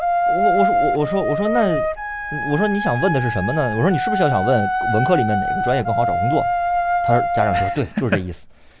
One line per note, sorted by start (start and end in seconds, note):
0.00 0.97 F5
0.97 1.94 D#5
1.95 3.88 G#5
3.88 5.82 F#5
5.83 7.76 F5